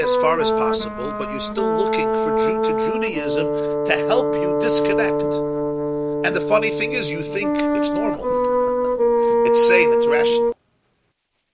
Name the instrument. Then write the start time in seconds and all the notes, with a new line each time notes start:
bassoon
0.00 B3
0.38 A3
0.78 G#3
1.55 A3
3.11 D3
7.39 D4
8.20 B3
8.96 A#3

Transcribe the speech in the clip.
as far as possible, but you're still looking for Ju- to Judaism to help you disconnect. And the funny thing is, you think it's normal, it's sane, it's rational.